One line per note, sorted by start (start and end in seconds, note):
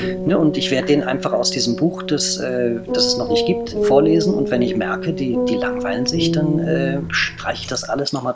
0.00 2.88 F#3
2.88 3.27 B3
3.27 3.68 A#3
3.73 4.54 G#3
4.54 5.32 F#3
5.32 6.15 B3
6.16 6.99 E3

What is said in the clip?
ne, und ich werde den einfach aus diesem Buch, das, äh, das es noch nicht gibt, vorlesen. Und wenn ich merke, die, die langweilen sich, dann äh, streiche ich das alles nochmal